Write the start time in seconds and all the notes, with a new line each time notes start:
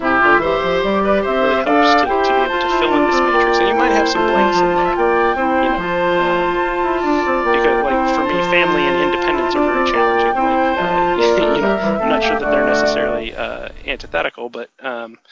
0.00 C3 E4 G4 E5
0.20 D3 F4
0.37 E3 C5
0.43 G4
0.63 F3
0.83 G3 D5
1.03 B4
1.22 C4 C5 E5
1.65 D4 A4 D5 F5
2.05 E4 G4 C5 G5
2.47 F4 A5
2.69 E4
2.89 D4 D5
3.10 C4
3.31 A#3 G5
3.72 E4 C5
4.12 A3 F4 A5
4.33 G3
4.52 F3
4.76 D5
4.84 E5
4.96 A#3 D5 G5
5.34 C4 E4 C5
5.76 F3 F4 A5
6.63 F4
6.82 E4
7.01 D4 D5
7.25 C4
7.43 A#3 G5
7.85 C4 E4 C5
8.24 F4 A5
8.31 F3
9.11 F4
9.32 E4
9.52 D4 D5
9.72 C4
9.92 A#3 G5
10.34 C4 E4 C5
10.75 F3 F4 A5
11.16 A#3 A#4 D5
11.39 A3
11.59 G3 G4 E5
11.77 E3 G3
11.99 A3 C4 A4
12.19 A#3 G4
12.40 D3 A3 F#4 D5